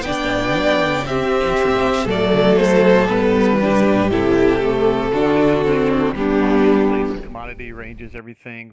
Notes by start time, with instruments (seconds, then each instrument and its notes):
0.00 cello B3, viola D4, violin D5 G5
1.05 cello C4, viola C4, violin G4 E5
2.03 cello F#3, viola A3, violin A4
2.10 violin D5
2.56 violin C5
3.08 cello G3, viola B3, violin B4
3.58 viola D4, violin G4
4.10 cello C3, viola E4, violin A4
4.60 viola A3
5.12 cello D3, viola D4, violin F#4
5.64 viola C4
6.14 cello G3, viola B3, violin D4 G4